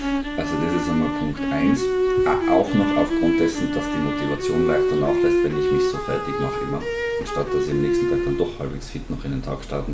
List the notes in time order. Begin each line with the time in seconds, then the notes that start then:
0.00 C#4
0.24 D4
1.36 C#4
1.76 F#4
2.40 E4
2.67 D4
3.09 E4
3.53 D4
4.38 F#4
5.05 F4
5.51 F#4
5.93 G#4
6.81 A#4
7.26 G#4
7.47 F#4
7.69 F4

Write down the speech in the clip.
Also das ist einmal Punkt 1. Auch noch aufgrund dessen, dass die Motivation leichter nachlässt, wenn ich mich so fertig mache immer anstatt dass ich am nächsten Tag dann doch halbwegs fit noch in den Tag starten